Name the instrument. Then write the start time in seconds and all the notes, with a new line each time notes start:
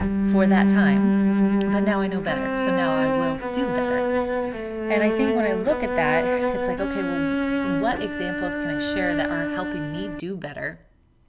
cello
0.00 G3
2.26 C4
3.41 B3
4.52 A3
5.69 B3
6.78 C#4
7.96 D4